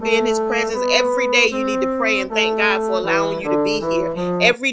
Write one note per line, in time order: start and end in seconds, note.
0.00 0.72 A3
0.72 1.48 B3
1.50 2.26 C4
2.29 3.02 A3
3.02 3.40 E3
3.42 3.79 D3
3.79 4.14 E3
4.14 4.52 F3